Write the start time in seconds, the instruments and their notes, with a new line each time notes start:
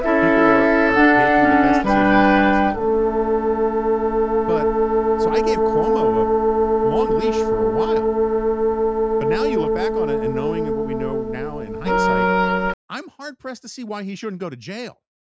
0.00 bassoon C#4, clarinet E4, oboe A4, flute E5
0.92 bassoon D4, clarinet D4, flute F#5
1.40 clarinet C#4
1.83 bassoon G3, clarinet D4, oboe B4, flute G5
2.73 bassoon A3, clarinet C#4, oboe A4, flute E5
11.83 bassoon F#3, oboe A#4